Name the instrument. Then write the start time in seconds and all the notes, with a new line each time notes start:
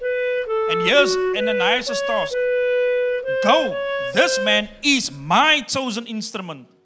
clarinet
0.00 B4
0.46 A4
0.93 F#4
1.35 B4
1.86 C#5
2.31 B4
3.23 C5
3.70 C#5
4.14 C5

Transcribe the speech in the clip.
And here's Ananias' task Go, this man is my chosen instrument